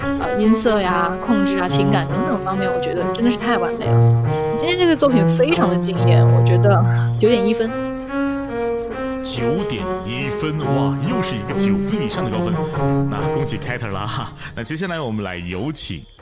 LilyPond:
\new Staff \with { instrumentName = "double bass" } { \time 4/4 \tempo 4 = 141 cis'8 b8 a8 gis8 fis4 cis'4 | cis4 fis4 b4 fis8 gis8 | ais4 ais,4 dis2 | e4 f4 ais,2~ |
ais,4 ais4 c'4 cis'4 | ais4 c'4 ais8 gis8 fis4 | gis4 cis4 fis4 g4 | gis8 fis8 f8 dis8 cis4 dis4 | }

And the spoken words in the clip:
呃，音色呀、控制啊、情感等等方面，我觉得真的是太完美了。今天这个作品非常的惊艳，我觉得九点一分。九点一分，哇，又是一个九分以上的高分，那恭喜凯特啦！哈。那接下来我们来有请